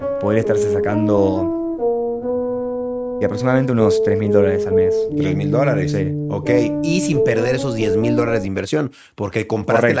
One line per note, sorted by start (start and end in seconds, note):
0.00 0.42 C#4
0.42 0.87 G#3
0.90 1.34 D#4
1.34 1.78 E4
1.78 2.21 A#3
2.21 3.77 B3
3.77 4.21 A3
4.23 4.67 G#3
4.69 5.08 A3
5.08 6.42 D3
6.45 7.12 D4
7.13 7.35 A3
7.35 7.56 B3
7.56 7.78 C#4
7.79 8.00 A3
8.00 8.22 D4
8.23 8.45 C#4